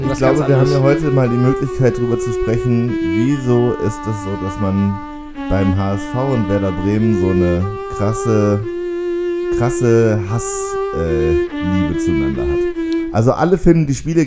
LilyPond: \new Staff \with { instrumentName = "viola" } { \time 4/4 \tempo 4 = 146 d'8 e'8 fis'4 e'8 fis'8 g'4 | fis'2. e'4 | d'1~ | d'4 cis'4 d'2~ |
d'4 f'4. g'4.~ | g'4 f'2.~ | f'4 g'2 f'4 | d'4 e'4 f'4 e'4 | }